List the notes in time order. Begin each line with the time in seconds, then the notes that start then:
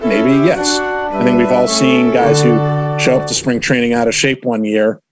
0.00 C#4 E4 A4 E5
0.29 G4
0.54 D4 F#4 F#5
1.10 G3 B4 E5
1.66 A3 C#4 A4
2.23 D3 F#4 D5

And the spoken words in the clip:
Maybe yes. I think we've all seen guys who show up to spring training out of shape one year.